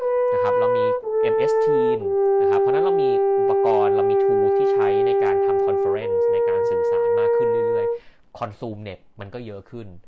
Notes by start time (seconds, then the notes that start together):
0.00 B4
1.02 A4
2.00 G4
6.00 A#4